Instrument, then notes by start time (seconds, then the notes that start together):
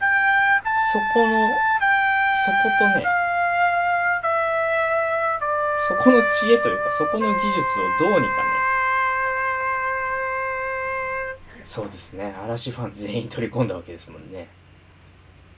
trumpet
0.00 G5
0.64 A5
1.80 G5
3.03 F5
4.22 E5
5.41 D5
7.20 C5